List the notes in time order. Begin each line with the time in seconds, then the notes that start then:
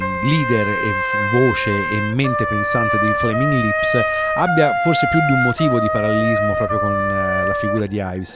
0.00 C5
2.23 D5
3.31 D#5
4.45 F5
5.57 D#5
6.68 D5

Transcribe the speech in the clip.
leader e voce e mente pensante di Flaming Lips, abbia forse più di un motivo di parallelismo proprio con eh, la figura di Ives.